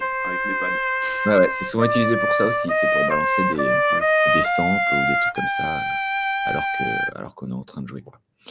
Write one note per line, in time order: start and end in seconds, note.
0.00 1.75 C5
1.79 2.67 D5
2.67 3.10 D#5
3.10 3.54 C5
3.57 4.00 D5
4.00 4.44 D#5
4.44 5.33 F5
5.34 7.12 G5